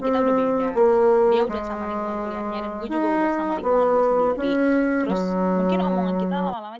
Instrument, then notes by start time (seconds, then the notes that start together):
bassoon
0.00 C4
0.74 A#3
1.48 G#3
2.88 D#4
3.62 B3
4.36 C#4
5.08 F#3